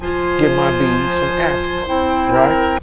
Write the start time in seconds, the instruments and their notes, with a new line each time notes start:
0.00 bassoon F3, clarinet F4, oboe C5, flute G#5
1.86 bassoon C4, clarinet E4, flute G5
2.32 oboe A#4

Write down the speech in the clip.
get my beads from Africa, right?